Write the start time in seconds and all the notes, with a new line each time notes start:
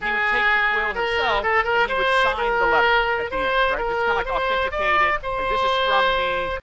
0.01 G#4
0.94 A#4
1.43 A4
1.64 A#4
1.88 C5
2.37 A#4
3.30 C5
3.77 A#4
4.25 C5
4.71 D5
5.22 C5